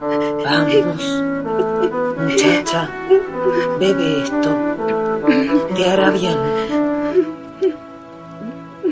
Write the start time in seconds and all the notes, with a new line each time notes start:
0.00 D3
0.48 D4
0.96 C#4
1.43 A3
1.90 B3
2.15 C#4
2.39 D4
2.63 E4
2.86 F#4
3.32 B3
3.82 C#4
4.29 D4
4.77 A3
5.20 D3
5.46 E3
5.68 F#3
5.94 D3
6.22 A3
6.67 D4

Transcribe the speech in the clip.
Vamos, muchacha, bebe esto. Te hará bien.